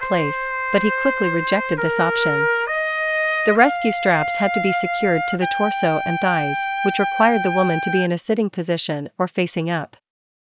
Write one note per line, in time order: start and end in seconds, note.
0.00 1.77 C5
1.77 2.66 A#4
2.66 3.56 D#5
3.58 5.37 F5
5.40 8.06 G5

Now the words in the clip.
place, but he quickly rejected this option. The rescue straps had to be secured to the torso and thighs, which required the woman to be in a sitting position or facing up.